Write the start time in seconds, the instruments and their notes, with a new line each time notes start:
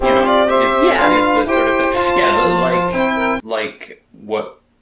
0.00 tuba C4, trombone E4, saxophone G4, violin C5
0.23 trombone F4, violin D5
0.47 trombone G4, saxophone C5, violin E5
0.97 tuba D4, trombone F4, saxophone B4, violin F5
1.44 tuba E4, trombone G4, saxophone C5, violin G5
1.93 tuba F4, trombone F4, violin A5
2.43 tuba F3
2.91 tuba C4, trombone E4, violin G5
3.15 saxophone A#4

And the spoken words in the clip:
You know, is Yeah. is the sort of thing. Yeah, the, like like what